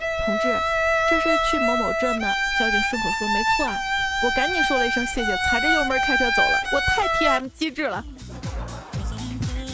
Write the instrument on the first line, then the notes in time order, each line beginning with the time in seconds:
violin
0.00 E5
2.19 G5
2.93 A5
3.67 G5
5.18 F#5
5.90 G5
6.64 F#5
7.02 E5